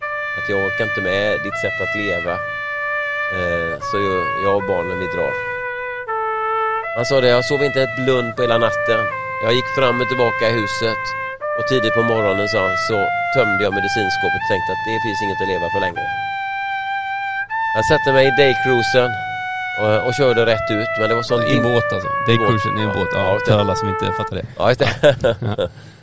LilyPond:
\new Staff \with { instrumentName = "trumpet" } { \time 4/4 \tempo 4 = 79 d''2 e''4 d''4~ | d''4 cis''4 b'2 | a'4 e''2 d''4 | c''2. d''4 |
e''4 f''4 g''4 a''4~ | a''4 g''2 a''4 | g''4 fis''2 e''4 | d''4 cis''4 b'4 a'4 | }